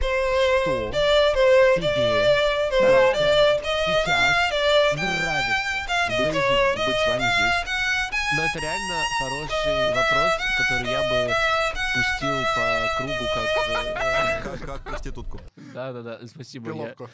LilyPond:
\new Staff \with { instrumentName = "violin" } { \time 4/4 \tempo 4 = 133 c''2 d''4 c''4 | d''2 c''4 d''4 | dis''4 f''4 d''4 g''4~ | g''4 f''8 dis''8 cis''4 dis''4 |
f''4 fis''4 gis''4 ais''4~ | ais''4 dis''4 e''4 fis''4 | dis''4 e''4 fis''4 e''4~ | e''4 dis''2 e''4 | }